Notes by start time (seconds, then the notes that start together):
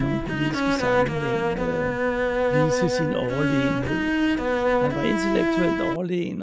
0.00 E4
0.28 D#4
0.54 C#4
0.79 B3
1.07 A#3
1.57 B3
3.29 C#4
3.86 D#4
4.38 B3
4.91 E4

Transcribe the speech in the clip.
nogle politiske sammenhæng øh, vise sin overlegenhed. Han var intellektuelt overlegen,